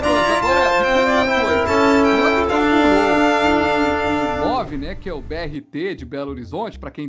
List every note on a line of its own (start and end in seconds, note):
0.00 0.23 D4
0.00 1.26 F4
0.00 0.41 D5
0.00 0.42 A#5
0.24 0.44 E4
0.42 0.83 F4
0.42 1.05 C5
0.42 0.83 A5
0.83 1.65 C4
0.83 1.65 G5
1.05 1.24 D5
1.24 2.50 E4
1.24 1.45 C5
1.46 1.67 A#4
1.67 2.50 C#4
1.67 4.55 A4
1.67 2.04 A5
2.04 2.45 G5
2.48 4.55 D4
2.48 4.56 D4
2.48 4.54 F5